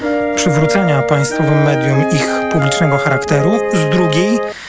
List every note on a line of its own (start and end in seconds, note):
0.00 0.64 D4
0.00 1.91 A#4
0.00 1.30 D5
0.00 1.30 F5
0.64 1.29 A#3
1.29 1.91 D#4
1.29 2.91 D#5
1.29 1.93 G5
1.91 2.57 C4
1.91 4.52 G#4
1.91 2.26 G#5
2.26 2.59 G5
2.59 3.25 C#4
2.59 3.24 F5
2.91 3.24 C#5
3.25 4.52 G#3
3.25 4.52 C5
3.25 4.52 D#5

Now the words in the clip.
przywrócenia państwowym medium ich publicznego charakteru, z drugiej